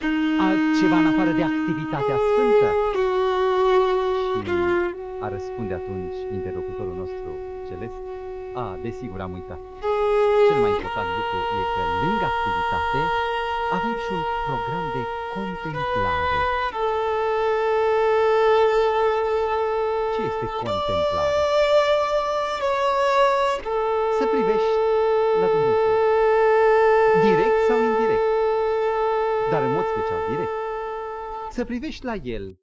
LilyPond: \new Staff \with { instrumentName = "violin" } { \time 4/4 \tempo 4 = 61 dis'2 gis'4 fis'4~ | fis'8 f'8 fis'2.~ | fis'2 gis'4 ais'4~ | ais'1 |
b'4 a'2.~ | a'4 d''2 cis''4 | a'1~ | a'1 | }